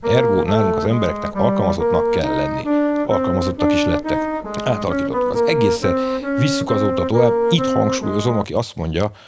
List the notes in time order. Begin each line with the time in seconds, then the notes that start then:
0.03 A#3
0.45 A3
0.87 G#3
1.34 G3
1.77 A#3
2.21 D#4
2.64 D4
3.08 C4
3.58 D4
4.03 D#4
4.43 G#3
4.87 C#4
5.12 B3
5.33 A#3
5.81 C4
6.21 C#4
6.67 C4
7.12 A#3
7.56 C4
8.00 G#3